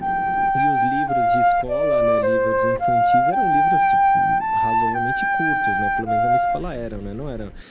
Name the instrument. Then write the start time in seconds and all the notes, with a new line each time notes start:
flute
0.00 G5
1.08 F5
1.67 D5
2.22 C5
2.78 F5
3.31 G5
4.40 A5
4.94 G5
6.05 F5